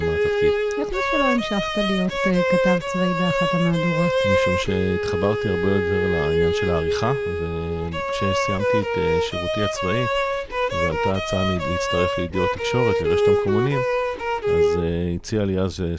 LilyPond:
\new Staff \with { instrumentName = "violin" } { \time 4/4 \tempo 4 = 129 gis'2 cis''4 dis''4~ | dis''8 cis''8 c''4 cis''2 | c''2 gis'2~ | gis'1~ |
gis'4 cis''4. b'8 ais'4 | dis''4 cis''4. b'8 cis''8 ais'8 | dis''4 cis''4. b'8 ais'4 | gis'4 fis'8 b'4 ais'8 gis'4 | }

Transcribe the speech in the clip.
מהתפקיד. איך זה שלא המשכת להיות uh, כתב צבאי באחת המהדורות? משום שהתחברתי הרבה יותר לעניין של העריכה, וכשסיימתי את uh, שירותי הצבאי, ועלתה הצעה להצטרף לידיעות תקשורת, לרשת המקומונים, אז uh, הציע לי אז uh,